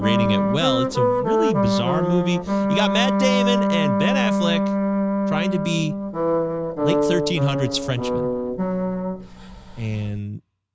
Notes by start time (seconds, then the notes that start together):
0.00 G3
0.58 C4
0.94 B3
1.23 A3
1.52 G3
1.82 F3
2.46 G3
6.12 E3
6.75 D3
7.32 C#3
7.95 B2
8.57 F#3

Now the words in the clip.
rating it well. It's a really bizarre movie. You got Matt Damon and Ben Affleck trying to be late 1300s Frenchmen. And